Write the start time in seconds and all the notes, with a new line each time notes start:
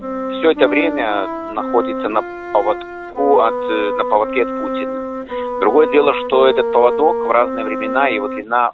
0.00 C4
0.55 D4
1.06 E4
1.56 C4
2.08 F4
3.14 B3
4.20 C4
5.28 B3
6.30 A#3
7.36 C4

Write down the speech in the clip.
все это время находится на поводку от, на поводке от Путина. Другое дело, что этот поводок в разные времена, его длина